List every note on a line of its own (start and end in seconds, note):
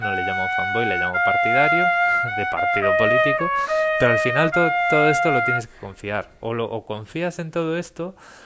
0.00 1.13 F#5
1.13 2.26 F5
2.26 2.54 F#5
2.56 2.81 F5
2.81 3.38 D#5
3.38 3.67 C#5
3.67 4.52 D#5
4.52 5.65 F5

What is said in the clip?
no le llamo fanboy, le llamo partidario de partido político, pero al final todo, esto lo tienes que confiar. O, lo, o confías en todo esto